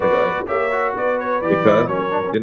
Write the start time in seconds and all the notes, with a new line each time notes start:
0.00 B3 F#4 B4 D5
0.46 A#3 G4 C#5 E5
0.71 F#4
0.94 B3 B4 D5
1.19 C#5
1.41 E3 G4 D5
1.66 E4
1.86 F#3 C#4 A#4 C#5
2.10 D4
2.26 C#4